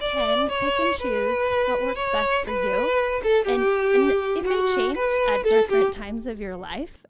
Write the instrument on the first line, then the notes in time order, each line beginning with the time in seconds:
violin
0.00 D5
0.48 C#5
0.99 B4
1.95 C#5
2.47 B4
3.23 A4
3.44 G4
4.45 F#4
4.95 B4
5.43 A4
5.69 G4